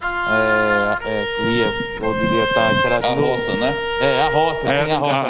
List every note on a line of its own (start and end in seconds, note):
0.00 1.00 F4
1.00 2.00 A#4
2.02 3.00 C5
3.00 5.00 A#4